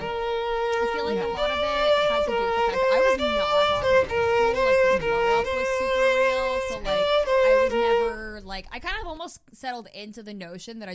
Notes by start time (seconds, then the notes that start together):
0.00 A#4
1.36 D5
2.27 A#4
2.72 C5
3.18 D5
3.82 C5
4.09 A#4
4.54 C5
5.00 A#4
5.44 C5
6.85 D5
7.25 C5
7.69 A#4